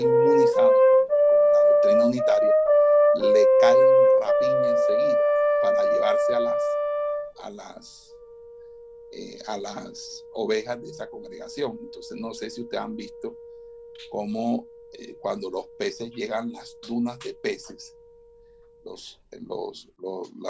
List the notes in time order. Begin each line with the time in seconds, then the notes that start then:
0.00 A#4
0.52 C5
1.09 D5
2.16 D#5
2.66 D5
3.20 C5
4.25 D5
7.35 A#4